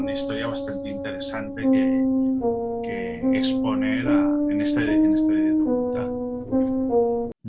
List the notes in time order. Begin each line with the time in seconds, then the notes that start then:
0.00 C#4
1.62 C4
2.41 A#3
3.22 C4
4.05 D4
4.86 D#4
5.65 B3
6.51 C4
6.89 A#3